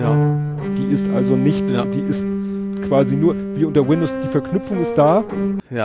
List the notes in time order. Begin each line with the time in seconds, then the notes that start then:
0.00 D3
0.61 G3
3.84 C4
4.72 A#3
5.01 G#3
5.32 G3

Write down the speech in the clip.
Ja. Die ist also nicht, Ja. die ist quasi nur, wie unter Windows, die Verknüpfung ist da, ja.